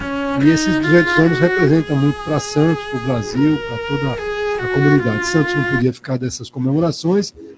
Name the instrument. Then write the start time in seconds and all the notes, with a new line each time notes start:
cello
0.00 C#4
0.43 D#4
0.83 F4
1.26 F#4
1.67 G#4
3.35 A#4
4.17 G#4
4.58 F#4
4.99 F4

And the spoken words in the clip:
E esses 200 anos representam muito para Santos, para o Brasil, para toda a comunidade. Santos não podia ficar dessas comemorações